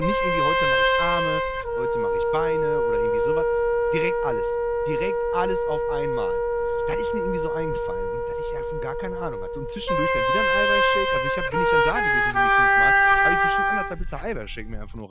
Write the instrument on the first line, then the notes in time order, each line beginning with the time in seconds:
oboe
0.00 C5
1.64 A#4
9.87 C5
11.51 A#4
11.94 G#4
12.34 G4